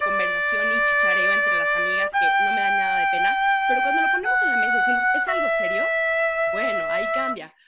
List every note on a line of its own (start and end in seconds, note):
0.00 2.11 D5
2.12 4.23 G5
4.23 5.26 F#5
5.26 7.37 E5